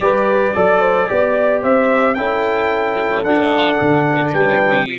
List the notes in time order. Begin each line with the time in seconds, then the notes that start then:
0.00 G3 G4 B4 D5
0.54 F#3 A4 D5
0.80 C5
1.08 B3 G4 D5
1.61 C4 C5 E5
2.14 C#4 E4 A4 G5
3.23 D4 F#5
3.81 D3
4.32 G3 B4 G5